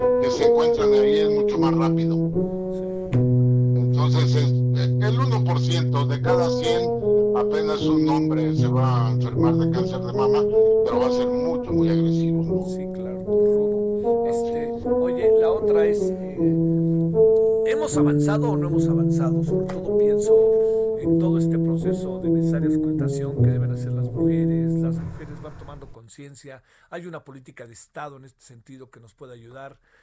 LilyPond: \new Staff \with { instrumentName = "tuba" } { \time 4/4 \tempo 4 = 77 b8 ais8 gis4 e4 fis4 | b,1 | b8 ais8 gis4 dis4 b,4 | e8 fis8 gis8 a8 b4 e4 |
fis4 gis4 ais4 b8 a8 | gis8 fis8 e4 a4 d4 | e4 fis8 gis8 a4 e4 | fis8 e8 dis8 cis8 b,4 e4 | }